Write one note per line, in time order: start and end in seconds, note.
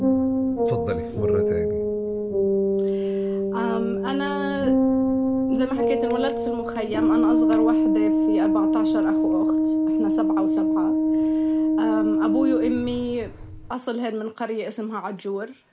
0.00 0.56 C4
0.56 1.14 A#3
1.16 2.30 G#3
2.30 4.61 G3
4.62 5.76 C4
5.76 6.92 A#3
6.93 12.70 D#4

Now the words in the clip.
تفضلي مرة ثانية أنا زي ما حكيت انولدت في المخيم. أنا أصغر وحدة في 14 أخ وأخت. إحنا سبعة وسبعة. أبوي وأمي أصلهن من قرية اسمها عجور.